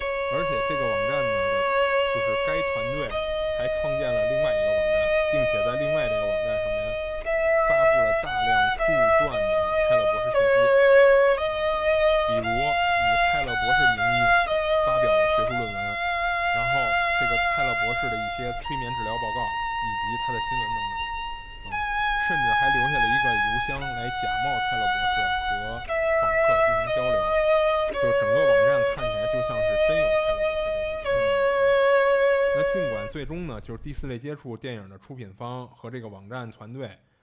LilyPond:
\new Staff \with { instrumentName = "violin" } { \time 4/4 \tempo 4 = 58 cis''2. dis''4~ | dis''2. e''4 | fis''8 e''8 dis''4 cis''4 dis''4 | f''4 fis''8 f''8 dis''4 f''4~ |
f''2 ais''2~ | ais''4 gis''2 fis''4~ | fis''4 e''4 dis''4 cis''4 | dis''2 cis''2 | }